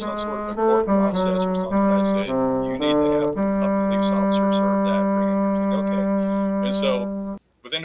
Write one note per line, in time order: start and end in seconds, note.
0.00 0.55 G#3
0.55 0.83 A3
0.86 1.11 G3
1.11 1.67 F#3
1.70 2.25 G3
2.25 2.78 C3
2.78 3.33 D3
3.35 7.38 G3